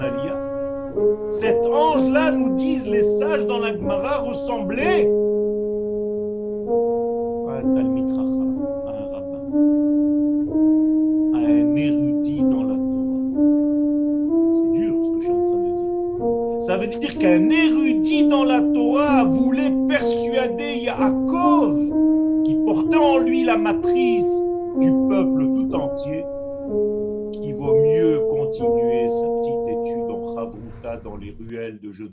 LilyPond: \new Staff \with { instrumentName = "tuba" } { \time 4/4 \tempo 4 = 63 cis'4 gis8 ais8 c'4 gis4 | cis'4 gis2 ais4 | c'4 cis'4 d'4 dis'4 | d'4 c'4 d'4 e'4 |
f'4 ais4 dis'4 d'4 | c'4 ais4 c'8 d'8 dis'4 | e'4 f'4 c'4 cis'4 | gis4 a4 ais2 | }